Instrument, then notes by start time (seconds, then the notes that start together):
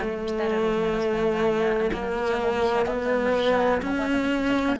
cello
0.00 A3
1.93 A#3
2.86 B3
3.81 C#4